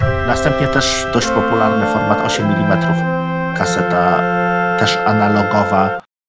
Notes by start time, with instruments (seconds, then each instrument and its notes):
0.00 double bass C4, trombone G4, clarinet C5 E5
1.21 double bass A3, trombone C4, clarinet F5
1.79 trombone D4
2.38 double bass E3, trombone E4, clarinet G5
3.00 trombone C4
3.58 double bass F3, trombone A4, clarinet F5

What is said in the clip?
Następnie też dość popularny format 8 mm, kaseta też analogowa,